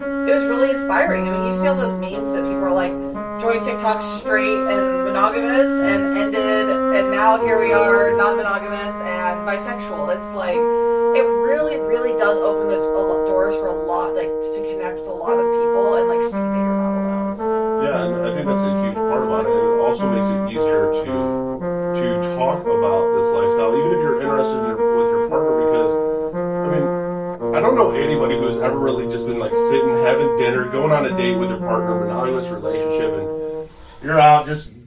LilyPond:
\new Staff \with { instrumentName = "bassoon" } { \time 4/4 \tempo 4 = 57 cis'4 fis4 cis4 gis4 | c'4 cis'4 c'4 ais4 | gis2 ais4 dis4~ | dis2~ dis8 ais4 g8~ |
g8 a8 f8 g8 a8 ais8 g8 dis8 | c8 f4 ais4. a8 ais8 | dis4 f4 ais,2 | ais4 gis8 fis8 f4 dis4 | }